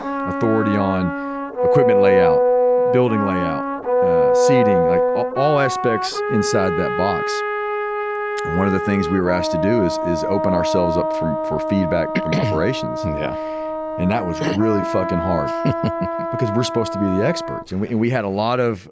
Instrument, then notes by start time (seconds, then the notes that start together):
trombone
0.00 C#4
1.53 B3
3.06 C#4
3.85 B3
5.35 F#4
6.14 G#4
9.22 D#4
14.58 E4